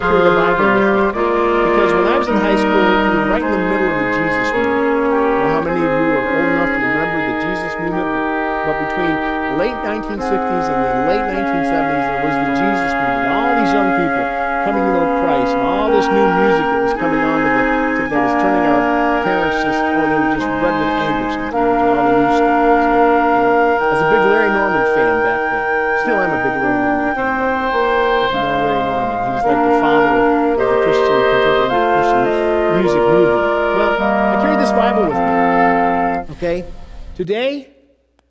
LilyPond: <<
  \new Staff \with { instrumentName = "flute" } { \time 4/4 \tempo 4 = 53 c''4 d''4 dis''4 c''4 | cis''4 c''4 ais'2~ | ais'4 fis''4 f''2~ | f''2 g''4 gis''4~ |
gis''4 g''4 gis''4 f''4~ | f''4 g''2.~ | g''4 f''2 dis''4 | f''8 dis''8 d''4 dis''4 f''4 | }
  \new Staff \with { instrumentName = "oboe" } { \time 4/4 f'4 ais4 ais'4 gis'4~ | gis'8 g'8 gis'2 g'4~ | g'4 gis'2.~ | gis'2 ais'4 gis'4 |
ais'2 c''4 ais'4~ | ais'1 | c''2 ais'4 c''4~ | c''4 ais'2 a'4 | }
  \new Staff \with { instrumentName = "clarinet" } { \time 4/4 gis'8 g'8 f'4 dis'2 | cis'4 dis'2.~ | dis'2 cis'2~ | cis'2. dis'4 |
ais4 dis'2 d'4~ | d'4 dis'2.~ | dis'2 d'4 g'4 | f'2 ais4 c'4 | }
  \new Staff \with { instrumentName = "bassoon" } { \time 4/4 f8 g8 gis4 g4 gis4 | ais4 c'8 cis'8 dis'2~ | dis'4 c'4 cis'4 cis4 | cis'4 b4 ais4 c'4 |
d'4 dis'4 gis4 ais4~ | ais4 dis2 dis'8 d'8 | c'8 ais8 gis4 ais2 | a4 ais8 gis8 g4 f4 | }
>>